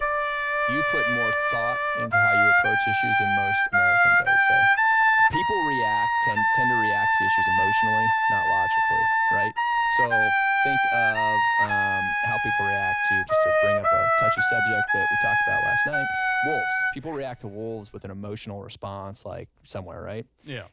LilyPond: \new Staff \with { instrumentName = "trumpet" } { \time 4/4 \tempo 4 = 113 d''1 | f''4 g''2 f''4 | g''4 a''4 ais''2 | a''1~ |
a''2 ais''4 g''4~ | g''4 ais''4 gis''2~ | gis''4 dis''4 e''4 fis''4 | gis''2 fis''2 | }